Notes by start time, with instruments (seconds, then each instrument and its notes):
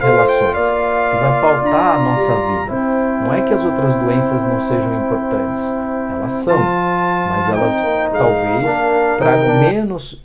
0.00 tuba A3, trombone F4, horn C5, trumpet F5
0.28 trumpet G5
0.53 tuba A#3, horn D5, trumpet F5
1.61 tuba D4, trumpet A#5
2.15 tuba G3
2.67 tuba C4, trombone E4, horn C5, trumpet G5
6.48 tuba F3, trombone F4, trumpet A5
7.54 tuba C4, trombone D#4, trumpet G5
7.83 tuba A#3
8.10 tuba G#3, trumpet F5
8.61 tuba A#3, trombone D4, horn A#4
9.19 tuba D#3, trombone D#4, trumpet G5
9.46 trombone D4